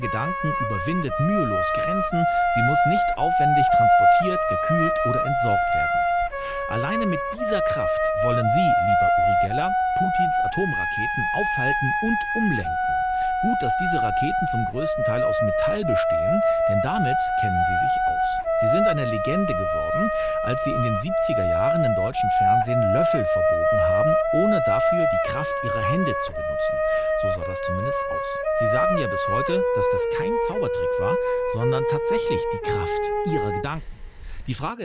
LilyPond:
\new Staff \with { instrumentName = "flute" } { \time 4/4 \tempo 4 = 57 cis''4 dis''4 f''4 fis''8 f''8 | dis''4 f''4 cis''4 dis''4 | f''4 fis''4 gis''2 | fis''2 dis''4 e''4 |
fis''4. e''8 dis''2 | e''4 fis''8 e''8 dis''4 e''4 | cis''4 dis''4 cis''4 dis''8 cis''8 | b'8 ais'8 b'4 ais'4 gis'4 | }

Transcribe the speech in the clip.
Gedanken überwindet mühelos Grenzen, sie muss nicht aufwendig transportiert, gekühlt oder entsorgt werden. Alleine mit dieser Kraft wollen Sie, lieber Uri Geller, Putins Atomraketen aufhalten und umlenken. Gut, dass diese Raketen zum größten Teil aus Metall bestehen, denn damit kennen sie sich aus. Sie sind eine Legende geworden, als sie in den 70er Jahren im deutschen Fernsehen Löffel verbogen haben, ohne dafür die Kraft ihrer Hände zu benutzen. So sah das zumindest aus. Sie sagen ja bis heute, dass das kein Zaubertrick war, sondern tatsächlich die Kraft ihrer Gedanken. Die Frage